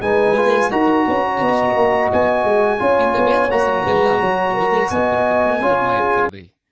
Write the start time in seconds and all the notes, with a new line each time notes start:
0.00 G#3 D#4 B4 G#5
0.36 F4
0.70 D#4 F#4 A#4 A#5
1.07 C#4 B4
1.25 C#5
1.40 B3 D#5
1.75 A#3
2.12 B3 G#5
2.44 G#3
2.78 C#4 F4 C#5
3.17 B3
3.50 A#3 F#4 A#5
3.84 G#3 B4
4.20 F#3 C#5
4.54 A#4
4.90 B3 D#5 G#5
5.60 C#4 F4 C#5
5.97 G#4